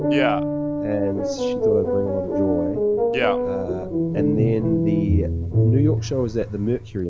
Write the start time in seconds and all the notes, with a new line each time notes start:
0.00 D4
1.17 C#4
1.37 B3
1.59 A3
1.84 B3
2.05 C#4
2.30 D4
2.74 G#3
2.97 A#3
3.20 B3
3.67 F#3
3.90 E3
4.15 D3
4.37 B2
4.61 E3
5.06 E2
5.53 A2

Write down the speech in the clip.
Yeah, and she thought I'd bring a lot of joy. yeah. Uh, and then the New York show was at the Mercury